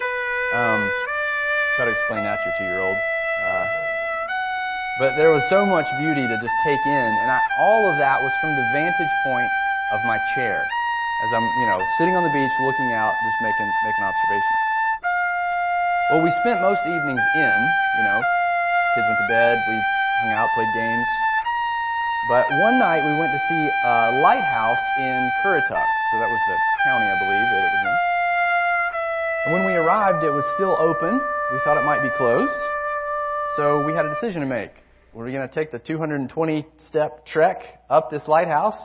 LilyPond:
\new Staff \with { instrumentName = "trumpet" } { \time 4/4 \tempo 4 = 56 b'4 d''4 e''2 | fis''2 a''4 g''4~ | g''2 ais''4 a''4~ | a''2 f''2 |
g''4 f''4 g''4 a''4 | ais''4 g''2. | a''4 g''4 f''4 e''4 | d''1 | }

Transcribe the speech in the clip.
Um, try to explain that to your two-year-old. Uh, but there was so much beauty to just take in, and I, all of that was from the vantage point of my chair, as I'm, you know, sitting on the beach, looking out, just making making observations. Well, we spent most evenings in, you know, kids went to bed, we hung out, played games. But one night we went to see a lighthouse in Currituck. So that was the county, I believe, that it was in. And when we arrived, it was still open. We thought it might be closed. So we had a decision to make. Were we going to take the 220 step trek up this lighthouse?